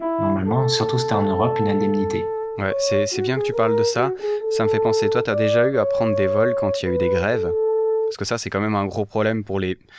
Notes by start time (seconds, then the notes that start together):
0.00 E4
0.44 A4
2.67 C#5
3.12 F#4
3.33 G#4
3.52 A#4
3.95 F#4
4.19 G#4
4.40 A4
5.29 D5
5.72 C#5
6.83 B4
7.29 A4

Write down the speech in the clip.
normalement, surtout si en Europe, une indemnité. Ouais, c'est bien que tu parles de ça. Ça me fait penser, toi, tu as déjà eu à prendre des vols quand il y a eu des grèves? Parce que ça, c'est quand même un gros problème pour les...